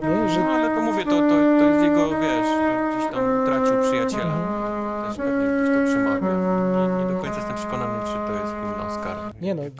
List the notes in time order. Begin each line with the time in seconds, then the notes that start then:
0.00 D#4
1.05 D4
2.09 D#4
3.14 C4
4.11 G#3
5.17 C#4
6.20 F#3
7.24 G#3